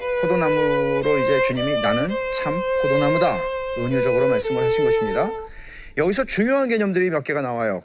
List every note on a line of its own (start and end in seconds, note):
0.00 1.02 B4
1.02 1.54 C5
1.56 2.08 D5
2.08 3.90 C5
3.90 4.43 B4
4.43 5.47 A4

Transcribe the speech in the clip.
포도나무로 이제 주님이 나는 참 포도나무다. 은유적으로 말씀을 하신 것입니다. 여기서 중요한 개념들이 몇 개가 나와요.